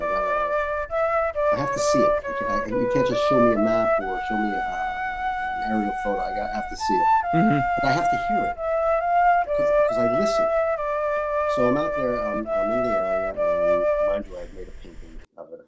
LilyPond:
\new Staff \with { instrumentName = "flute" } { \time 4/4 \tempo 4 = 135 d''2 e''4 d''8 cis''8 | d''4 cis''4 b'4 d''4 | e''4 fis''2.~ | fis''2.~ fis''16 a''8.~ |
a''16 f''2. e''8.~ | e''16 f''4 d''4 e''4.~ e''16~ | e''16 d''2.~ d''8. | e''2 d''2 | }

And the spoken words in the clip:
I got to. I have to see it. I can't, I, you can't just show me a map or show me a, an aerial photo. I got I have to see it, mm-hmm. and I have to hear it because because I listen. So I'm out there, I'm, I'm in the area, and mind you, I had made a painting of it.